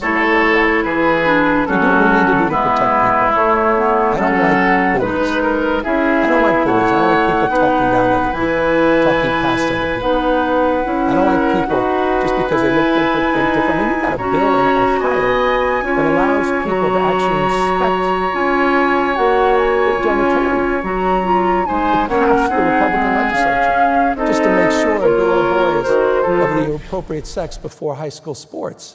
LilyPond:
<<
  \new Staff \with { instrumentName = "flute" } { \time 4/4 \tempo 4 = 72 cis''4 b'4 a'4 b'4 | cis''4 fis''4 b'4 e''4 | fis''2 gis''2 | fis''2. gis''4~ |
gis''4 ais''4 gis''2 | ais''2 gis''4 fis''8 gis''8~ | gis''4 ais''4 gis''8 fis''4. | f''4 dis''4 cis''4 c''4 | }
  \new Staff \with { instrumentName = "oboe" } { \time 4/4 a'4 gis'4 fis'4 e'4~ | e'4 a'4 b'8 ais'8 gis'4 | cis''4 b'2.~ | b'4. ais'8 b'2~ |
b'4 cis''4 dis''4 cis''4~ | cis''1~ | cis''2 c''8 cis''16 ais'16 gis'4~ | gis'4 a'4 ais'4. a'8 | }
  \new Staff \with { instrumentName = "clarinet" } { \time 4/4 e'4. d'8 cis'4 b4 | a8 b8 cis'4 dis'4 e'4~ | e'4 dis'4 e'2 | dis'4 e'4 fis'4 e'4~ |
e'4 fis'2 f'4 | fis'2 f'4 fis'4 | f'4 fis'8 f'8 dis'8 cis'8 dis'8 c'8 | cis'4 dis'4 f'4 fis'8 f'16 dis'16 | }
  \new Staff \with { instrumentName = "bassoon" } { \time 4/4 a4 e4 fis4 gis4 | a4 fis4 gis4 cis'8 b8 | a4 b4 e2 | b4 cis'4 dis'4 e'4 |
dis'4 cis'4 b4 cis'4 | fis2 cis'4 ais4 | cis'4 fis4 gis8 ais8 c'8 gis8 | cis'4 c'4 ais4 dis8 f8 | }
>>